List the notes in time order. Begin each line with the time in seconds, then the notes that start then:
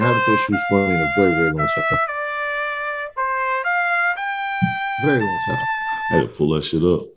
0.00 C5
0.51 F5
1.57 E5
2.07 D5
3.16 C5
3.64 F5
4.16 G5
5.20 A5